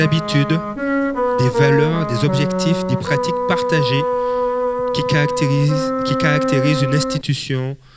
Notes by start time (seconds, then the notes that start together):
0.00 G#3
0.75 C#4
1.14 B3
1.52 A#3
1.92 G#3
2.26 F#3
3.04 B3
5.67 C4